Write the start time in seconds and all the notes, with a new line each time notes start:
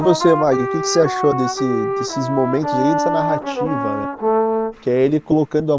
0.00 D#4
0.19 F4
0.51 G4
1.04 F#4
1.56 G4
2.09 E4
2.62 D4
3.41 C#4
3.55 B3
3.64 C#4
4.20 A3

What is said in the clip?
você, Mag, o que, que você achou desse, desses momentos aí, dessa narrativa, né? Que é ele colocando a